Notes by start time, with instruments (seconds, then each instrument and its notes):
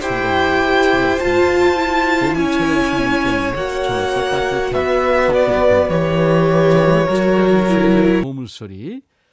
0.00 cello E4, viola G4, violin C5 G5
1.19 viola F4, cello F4, violin A5
1.75 viola E4
2.34 cello C#4, violin C#5 G#5
3.55 cello A#3, viola F#4, violin F#5
4.72 cello B3, violin B4 E5
5.33 violin D5
5.89 cello E3, viola G4, violin C#5
7.06 cello F#3, viola F#4, violin A#4
7.68 viola E4